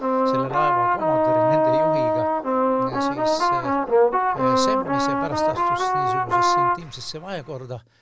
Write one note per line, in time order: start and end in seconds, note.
0.00 0.48 C4
0.53 0.99 F4
0.99 2.43 D#4
2.43 2.91 C4
2.93 3.16 C#4
3.16 3.39 D#4
3.39 3.63 F4
3.63 3.87 C#4
3.88 4.12 A#3
4.12 4.36 F#4
4.37 4.85 C4
4.86 5.30 C#4
5.30 5.54 D#4
5.55 5.79 F4
5.79 6.27 F#4
6.30 6.78 F4